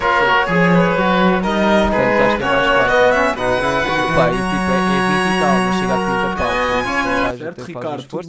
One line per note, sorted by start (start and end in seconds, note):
0.00 0.46 A#3
0.00 0.25 F4
0.00 0.46 A#4
0.00 1.42 C#5
0.25 0.49 F#4
0.46 0.96 F3
0.46 0.70 G#4
0.46 0.97 G#4
0.74 1.42 B4
0.96 1.44 F#3
0.96 1.43 F#4
1.42 1.92 G3
1.42 2.39 D#4
1.42 1.90 A#4
1.42 1.90 D#5
1.90 2.40 G#3
1.90 2.38 G#4
1.90 2.39 B4
2.39 2.85 A#3
2.39 2.87 C#4
2.39 3.35 F#4
2.39 2.88 C#5
2.85 3.33 B3
2.85 3.13 B3
2.85 3.11 D#5
3.11 3.37 C#4
3.11 3.35 E5
3.34 3.58 B2
3.34 3.62 D#4
3.34 4.30 B4
3.34 4.31 F#5
3.60 3.83 C#3
3.60 3.86 E4
3.88 4.08 D#3
3.88 6.84 F#4
4.08 4.31 E3
4.31 6.35 F#3
4.31 5.88 C#5
4.31 6.35 A#5
5.88 6.36 A#4
6.36 6.84 B3
6.36 6.83 D#5
6.36 7.31 G#5
6.84 7.31 C#4
6.84 7.31 F4
6.84 7.04 C#5
7.04 7.28 B4